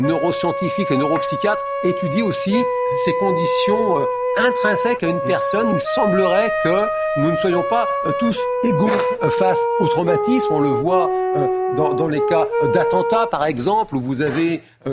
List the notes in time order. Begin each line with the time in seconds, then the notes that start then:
0.00 C#5
2.49 B4
5.01 C#5
5.84 D#5
7.48 C#5
8.34 B4
9.17 A#4
10.01 G#4
10.84 F#4
12.12 G#4
12.48 A#4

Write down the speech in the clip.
neuroscientifiques, les neuropsychiatres étudient aussi ces conditions intrinsèque à une personne. Il semblerait que nous ne soyons pas euh, tous égaux euh, face au traumatisme. On le voit euh, dans, les cas d'attentats, par exemple, où vous avez